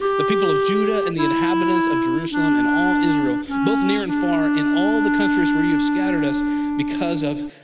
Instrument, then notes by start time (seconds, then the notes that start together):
clarinet
0.00 G4
1.15 E4
2.30 D4
3.46 C#4
4.05 D4